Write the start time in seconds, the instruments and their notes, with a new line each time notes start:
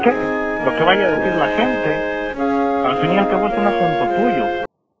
0.00 horn D#4, clarinet G#4, flute G#5
0.06 double bass C4
0.58 double bass A#3, clarinet A#4
1.19 double bass G#3, clarinet C5
2.32 double bass C#4, horn C#4, clarinet G#4, flute F5
2.91 double bass C4, horn D#4
3.48 double bass A#3, horn F4, clarinet C#5
4.06 double bass G#3, clarinet C5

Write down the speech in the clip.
qué. Lo que vaya a decir la gente, al fin y al cabo es un asunto tuyo.